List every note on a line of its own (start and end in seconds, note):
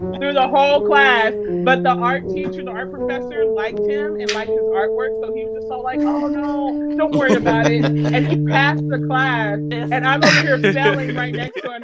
0.00 0.74 F#3
0.74 1.46 G#3
1.46 2.21 F3
2.25 2.97 F#3
2.97 3.33 B3
3.33 3.70 A3
3.71 4.45 G#3
4.45 5.93 A3
5.93 7.41 D4
7.41 11.48 D3